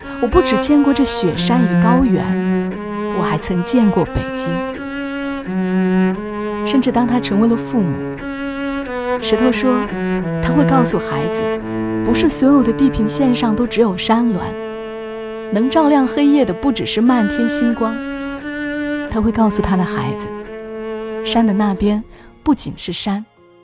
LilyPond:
\new Staff \with { instrumentName = "cello" } { \time 4/4 \tempo 4 = 88 cis'8 c'8 ais4 f4 fis4 | gis4 ais4 c'4 cis'4 | fis4 gis4 cis2 | cis'4 b8 a8 gis8 fis8 e4 |
a4 a,4 d2 | a1~ | a4 d'4 cis'4 d'4 | gis2 a2 | }